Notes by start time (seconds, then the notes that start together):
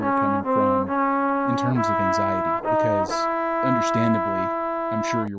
0.00 C#4
0.43 C4
0.86 C#4
1.75 E4
2.64 D#4
3.10 E4